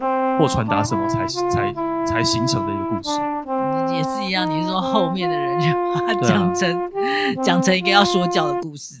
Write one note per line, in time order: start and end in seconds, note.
0.00 0.63 C4
0.66 0.87 D4
0.87 1.30 E4
1.31 1.71 F4
1.71 3.01 E4
3.02 3.44 D4
3.44 4.30 C4
4.32 4.76 D#4
4.76 5.17 C4
5.17 6.89 F4
6.90 7.32 G4
7.32 7.76 C4
7.78 8.63 F4